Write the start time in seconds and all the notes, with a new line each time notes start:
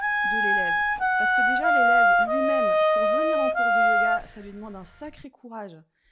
0.00 G#5
0.98 F#5
1.62 F5
2.26 D#5
3.54 F5